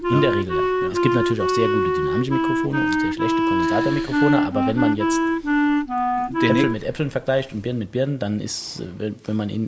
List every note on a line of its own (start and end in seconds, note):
0.00 0.45 F4
0.46 0.91 F#4
0.91 1.36 F4
1.36 2.26 F#4
2.27 2.69 E4
2.69 3.14 D#4
3.16 4.06 E4
4.08 4.50 D4
4.50 4.72 C4
4.73 4.96 D4
4.96 5.41 E4
5.42 5.85 D4
5.85 6.30 B3
6.31 6.76 E4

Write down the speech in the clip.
In ja. der Regel, ja. Ja. Es gibt natürlich auch sehr gute dynamische Mikrofone und sehr schlechte Kondensatormikrofone, aber wenn man jetzt Der Äpfel mit Äpfeln vergleicht und Birnen mit Birnen, dann ist, äh, wenn, man in,